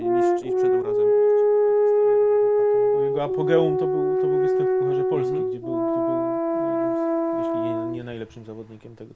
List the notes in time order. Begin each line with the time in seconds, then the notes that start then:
0.00 F4
0.45 F#4
0.83 G#4
3.25 F#4
5.62 E4